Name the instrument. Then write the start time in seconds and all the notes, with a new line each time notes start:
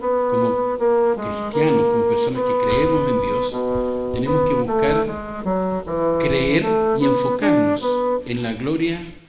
bassoon
0.00 B3
0.79 A#3
1.16 G#3
1.52 A#3
2.34 B3
3.50 B2
4.24 B3
4.66 A3
5.06 G#3
5.44 F#3
5.86 E3
6.61 A3
6.99 B3
7.40 D4
7.80 B3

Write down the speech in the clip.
como cristianos, como personas que creemos en Dios, tenemos que buscar creer y enfocarnos en la gloria